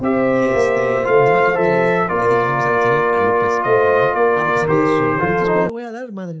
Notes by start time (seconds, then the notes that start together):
0.00 C4 G4 C5 E5
0.53 A#3
1.03 A3 F4 F5
1.54 F3 A4 E5
2.07 A#3 F4 A#4 D5
3.63 A3 C5 D#5
4.13 A#3 A#4 D5
4.68 D#3 G4 C5
5.18 F3 F4 A4
5.46 D#4